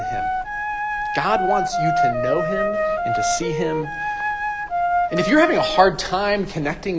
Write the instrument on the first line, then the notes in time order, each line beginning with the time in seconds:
flute
0.00 F#5
0.44 G#5
1.26 F#5
1.70 F5
2.12 D#5
2.97 F5
3.40 A#4
3.83 G#5
4.68 F5
5.09 D#5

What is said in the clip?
him. God wants you to know him and to see him. And if you're having a hard time connecting